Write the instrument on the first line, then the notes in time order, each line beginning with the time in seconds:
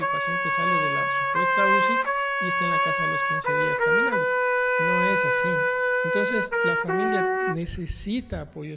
trumpet
0.00 C#5
1.34 C5
2.05 C#5
3.44 B4
3.79 A#4
4.11 B4
6.51 A#4
6.88 F#4